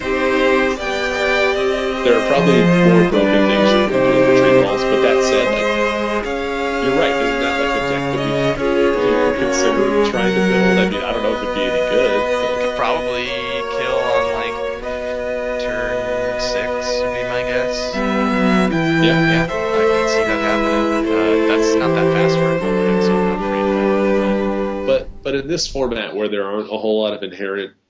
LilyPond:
<<
  \new Staff \with { instrumentName = "violin" } { \time 4/4 \tempo 4 = 77 c''4 g''4 dis''2 | d''4 c''4 dis''2 | f''2~ f''8 dis''8 cis''4~ | cis''4 fis''4 dis''2~ |
dis''4 cis''2 dis''4~ | dis''2. e''4 | g''4 e''2 c''4~ | c''2 b'2 | }
  \new Staff \with { instrumentName = "violin" } { \time 4/4 g'4 d''4. c''4. | b'4 g'4 c''2 | cis''2. gis'4 | fis'8 gis'8 ais'4 b'2~ |
b'4 cis''2 b'4~ | b'1~ | b'4 c''4 b'4 a'4 | g'4 a'4 g'2 | }
  \new Staff \with { instrumentName = "viola" } { \time 4/4 dis'4 g'2 gis'8 f'8 | d'8 dis'16 f'16 dis'4 g'4 gis'4~ | gis'2. f'8 dis'8 | cis'4 fis'2.~ |
fis'1~ | fis'2. b4 | e'4 a'4 e'2~ | e'4 d'2. | }
  \new Staff \with { instrumentName = "cello" } { \time 4/4 c'4 b4 c'4 f4 | g4 c4 c'4 gis4 | cis'2 cis4 cis'8 b8 | ais8 gis8 fis4 b2~ |
b4 ais2 b4~ | b2. g8 fis8 | e4 a4 gis4 a4 | e4 fis4 g2 | }
>>